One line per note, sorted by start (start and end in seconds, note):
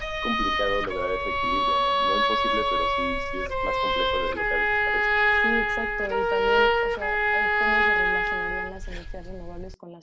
0.00 0.87 D#5
0.89 3.49 C#5
3.49 4.36 C5
4.36 6.09 G#4
6.10 6.97 A#4
7.00 8.74 G#4